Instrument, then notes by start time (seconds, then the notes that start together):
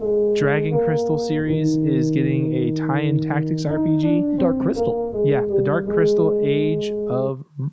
tuba
0.00 G#3
0.71 A#3
1.49 D#3
3.69 D#4
4.02 D4
4.38 C4
4.76 A#3
5.13 G#3
5.49 G3
5.86 G#3